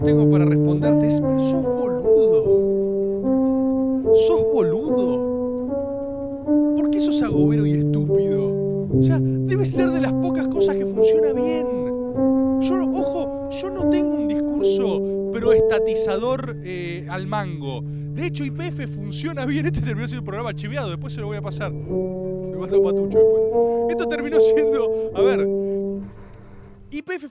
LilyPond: \new Staff \with { instrumentName = "tuba" } { \time 4/4 \tempo 4 = 74 d4 d'8 c'8 b8 a8 g4 | c'4 a4 b4 cis'4 | d'4 d4 g4 c4 | c'4 g8 a8 b4 c'4 |
cis'4 d'4 g4 a4 | d1~ | d2. fis4 | g8 a8 ais4 a4 g4 | }